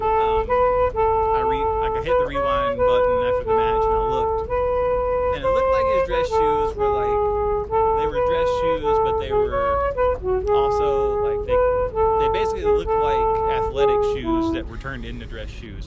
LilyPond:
\new Staff \with { instrumentName = "saxophone" } { \time 4/4 \tempo 4 = 131 a'4 b'4 a'2~ | a'8 b'8 cis''4 b'4. a'8~ | a'4.~ a'16 b'2 c''16~ | c''4~ c''16 b'8 a'4 gis'4~ gis'16~ |
gis'8. a'4 b'4. a'8.~ | a'16 gis'8 cis''4 b'8 fis'8 gis'4~ gis'16~ | gis'4 b'4 a'4. gis'8 | a'2 gis'4 e'4 | }